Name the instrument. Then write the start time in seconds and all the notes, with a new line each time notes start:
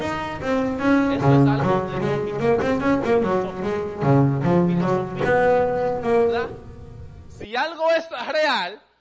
double bass
0.00 D#4
0.41 C4
0.79 C#4
1.20 C#3
1.62 F#3
2.00 G#3
2.39 A#3
2.61 C4
2.80 C#4
3.04 A#3
3.22 F#3
3.62 G#3
4.02 C#3
4.43 F3
4.80 F#3
5.24 B3
6.02 A#3